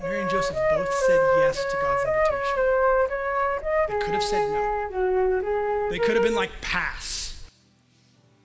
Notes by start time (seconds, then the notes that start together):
0.00 C#5
0.52 D#5
0.76 C#5
1.01 C5
1.55 C#5
2.04 D#5
2.30 C#5
2.56 C5
3.08 C#5
3.61 D#5
3.88 G#4
4.89 F#4
5.42 G#4
5.97 A#4